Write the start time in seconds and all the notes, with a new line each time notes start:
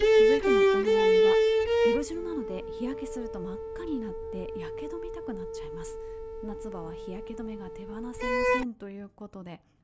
0.00 A4
0.42 G4
0.84 A4
1.65 A#4
2.04 A4
8.20 B4